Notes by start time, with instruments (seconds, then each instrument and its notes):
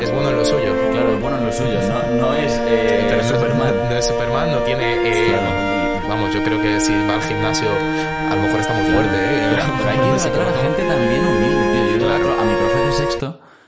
0.00 cello A3, viola D4, violin F4 C5
0.61 viola C4
1.20 cello A#3, viola A#3, violin D5
4.79 viola F4, violin A#4 F5
5.40 viola D4
6.00 cello D#4, viola D#4, violin G5
7.22 cello D#3
8.42 cello D#4
9.03 cello D4
9.59 cello C4, violin C5
10.18 cello A#3
10.78 cello G#3, viola F4, violin G#5
11.98 cello A#3, violin C#5 A#5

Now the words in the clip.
Es bueno en lo suyo? Claro, es bueno en lo suyo, no, no es eh, Pero no, Superman. No, no es Superman, no tiene. eh, Claro. Vamos, yo creo que si va al gimnasio, a lo mejor está muy Claro. fuerte, ¿eh? Pero, pero hay que idolatrar a cómo- gente también humilde, tío. Yo idolatro Claro. a mi profe de sexto,